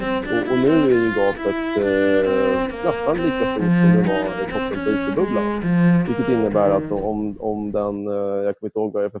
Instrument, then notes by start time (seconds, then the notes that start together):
cello
0.00 C4
0.25 D4
0.45 E4
0.67 C4
0.91 F4
1.37 E4
1.82 D4
2.24 C4
2.69 A#3
3.17 C4
3.59 F3
4.07 D#4
4.26 A#3
4.50 C4
4.74 C#4
5.17 G#3
5.62 F3
6.06 A#3
6.52 D#3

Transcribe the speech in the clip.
Och, och nu är ju gapet eh, nästan lika stort som det var i toppen på IT-bubblan. Vilket innebär att om, om den, eh, jag kommer inte ihåg vad det är för